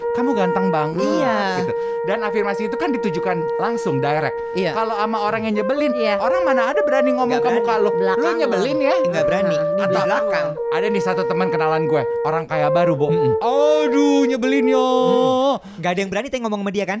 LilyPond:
\new Staff \with { instrumentName = "horn" } { \time 4/4 \tempo 4 = 125 ais'2 c''4 ais'4~ | ais'1~ | ais'2.~ ais'8 c''8 | d''4 c''4 d''4 ais'4~ |
ais'2 c''4 d''4~ | d''2 ais'2~ | ais'2 c''4 a'4 | ais'2 a'4 ais'4 | }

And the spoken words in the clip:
Kamu ganteng banget. Iya. Gitu. Dan afirmasi itu kan ditujukan langsung direct. Iya. Kalau sama orang yang nyebelin, Iya. orang mana ada berani ngomong ke muka lu. Lu nyebelin ya. Nggak berani. Di belakang. Ada nih satu teman kenalan gue, orang kaya baru, Bo. Aduh, nyebelinnya. Gak ada yang berani teh ngomong sama dia kan?